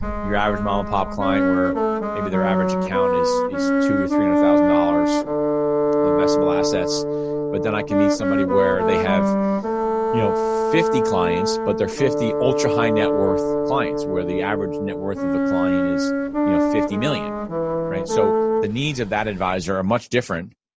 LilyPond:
\new Staff \with { instrumentName = "bassoon" } { \time 4/4 \tempo 4 = 103 gis2 cis'4 a8 gis8 | fis4 b4 cis'4 d'4~ | d'4 d2.~ | d4. d'8 cis'8 b8 a8 g8~ |
g8 a2.~ a8~ | a8 d2.~ d8~ | d2 cis'2 | d'4 gis4 e4 a4 | }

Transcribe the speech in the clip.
your average mom and pop client where maybe their average account is is two to three hundred thousand dollars of investable assets. But then I can meet somebody where they have, you know, 50 clients, but they're 50 ultra high net worth clients where the average net worth of the client is, you know, 50 million, right? So the needs of that advisor are much different